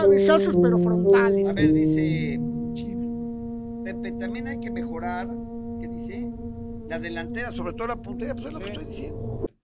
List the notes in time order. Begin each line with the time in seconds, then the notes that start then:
0.00 G3
0.52 F3
1.03 G3
1.58 D#3
2.10 A#3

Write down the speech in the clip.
cabezazos, pero frontales. A ver, dice Sí. Pepe, también hay que mejorar, ¿qué dice? La delantera, sobre todo la puntería, pues es lo que estoy diciendo.